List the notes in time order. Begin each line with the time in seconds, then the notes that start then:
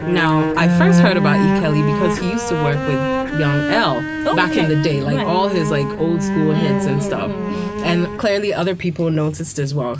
0.00 D#3
0.58 F3
1.10 G3
1.62 G#3
2.19 A#3
2.73 C4
3.29 D4
3.81 D#4
4.91 G#3
5.98 G3
7.12 G#3